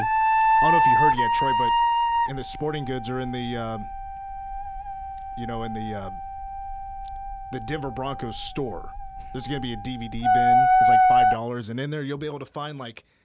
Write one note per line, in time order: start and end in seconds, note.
0.00 1.13 A5
1.16 2.27 A#5
2.27 10.19 G5
10.21 11.35 F#5